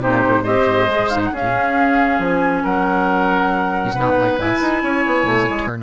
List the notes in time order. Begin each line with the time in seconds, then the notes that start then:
0.00 C3 D#4 G4 C5
0.42 C4 G4 C5 D#5
0.87 G#3 G#4
1.09 D#4 F5
1.24 F#5
1.32 C#4 G#4 F5
2.19 F3 G#5
2.63 F#3 A#4 F#5
3.94 B3 D#4 B4
4.38 E4 G#5
4.61 D#4
4.82 C#4 C#5
5.06 B3
5.25 A3
5.49 G#3